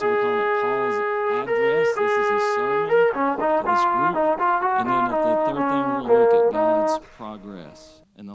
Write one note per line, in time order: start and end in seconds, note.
0.00 1.45 G#4
1.46 1.95 A#4
1.96 2.88 G#4
2.88 3.13 A#4
3.14 3.38 C#4
3.40 3.64 D#4
3.66 4.14 F4
4.14 4.38 D#4
4.38 4.61 F4
4.61 4.85 F#4
4.86 5.10 F4
5.10 5.54 D#4
5.54 6.03 C#4
6.07 6.52 A#3
6.52 7.01 D#4